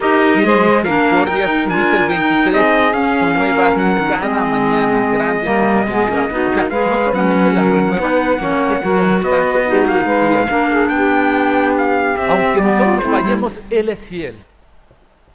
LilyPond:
<<
  \new Staff \with { instrumentName = "trumpet" } { \time 4/4 \tempo 4 = 143 dis''2 f''4 g''4 | gis''4 g''4 dis''4 f''4~ | f''4 fis''4 dis''2~ | dis''1 |
f''4 fis''2.~ | fis''2 dis''4. f''8~ | f''2 g''2 | f''4 e''4 d''4 c''4 | }
  \new Staff \with { instrumentName = "saxophone" } { \time 4/4 ais'4 c''4 ais'2~ | ais'2 gis'2 | ais'2 gis'2~ | gis'4 ais'4 gis'4 fis'4 |
b'2 ais'4 b'4 | cis''4 ais'4 b'4 fis'4 | b'4 ais'8 gis'8 g'2~ | g'2~ g'8 f'8 e'4 | }
  \new Staff \with { instrumentName = "clarinet" } { \time 4/4 g'4 gis'4 d'4 dis'4 | f'4 dis'2 cis'4~ | cis'2 c'2~ | c'4 ais4 b8 cis'8 dis'4 |
gis'4 cis'2 dis'4 | cis'4 fis'2 dis'4~ | dis'4 d'2.~ | d'4 c'4 b4 c'8 e'8 | }
  \new Staff \with { instrumentName = "cello" } { \time 4/4 dis'4 gis4 ais4 dis'4 | d'4 dis'4 c'4 cis'4 | ais4 fis8 dis8 gis2~ | gis4 g4 gis8 ais8 b8 ais8 |
gis4 fis2 b4 | ais4 fis4 b4. ais8 | gis4 ais4 b2~ | b4 c'4 g4 a8 g8 | }
>>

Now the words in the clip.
tiene misericordias y dice el 23, son nuevas cada mañana, grande su fidelidad. O sea, no solamente las renueva, sino que es constante, Él es fiel aunque nosotros fallemos, Él es fiel.